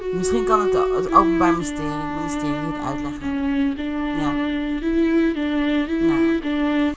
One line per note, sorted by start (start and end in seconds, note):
0.00 1.07 F#4
1.08 1.59 E4
1.59 3.20 D4
3.21 3.75 C#4
3.77 4.81 D4
4.81 5.35 E4
5.35 5.87 D4
5.87 6.41 E4
6.43 6.94 D4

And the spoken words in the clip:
Misschien kan het, het Openbaar Ministerie, ministerie het uitleggen. Ja. Ja.